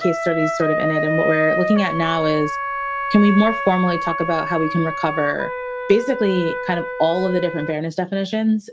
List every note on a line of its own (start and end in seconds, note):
0.00 0.59 E5
0.59 1.76 D#5
1.76 5.36 C#5
5.38 7.75 B4